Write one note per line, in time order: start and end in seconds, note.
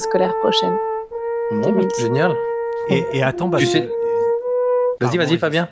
0.00 1.08 A4
1.11 3.31 A#4
3.32 3.86 F4
3.86 4.41 A#4
4.41 4.96 B4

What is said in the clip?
scolaire prochaine. Bon, 2006. génial. Et, et attends, parce Tu sais- que- Vas-y, vas-y, Fabien.